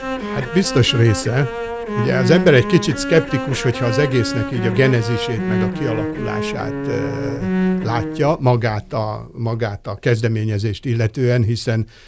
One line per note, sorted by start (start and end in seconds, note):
0.00 0.20 C4
0.20 0.41 G#3
0.44 0.63 A#3
0.63 0.84 C4
0.86 1.05 C#4
1.05 1.26 C4
1.26 1.87 A#3
1.87 2.07 G#3
2.08 2.49 F#3
2.50 2.91 G#3
2.92 3.28 C#4
3.28 3.48 C4
3.54 3.73 A#3
3.73 4.11 C4
4.11 4.52 C#4
4.56 4.75 F#3
4.75 4.94 G#3
4.94 5.36 A#3
5.37 5.73 F#3
5.73 6.14 D#3
6.17 6.58 G#3
6.60 7.40 C#3
7.40 7.81 F#3
7.83 8.24 D#3